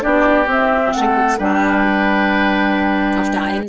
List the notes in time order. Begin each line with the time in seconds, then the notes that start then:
0.00 B3 D4 G4 D5
0.46 C4 E5
0.93 A3 A4 F#5
1.37 G3 D4 B4 G5